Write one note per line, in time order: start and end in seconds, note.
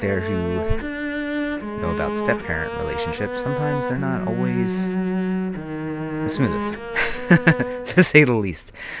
0.00 0.79 A3
0.81 1.60 D4
1.60 2.39 G#3
2.40 3.15 A#3
3.15 3.94 B3
3.96 5.54 F#3
5.55 6.34 D#3
6.34 6.74 G#3
6.74 7.13 A#3
7.13 7.92 B3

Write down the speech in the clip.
there who know about step parent relationships, sometimes they're not always the smoothest, to say the least.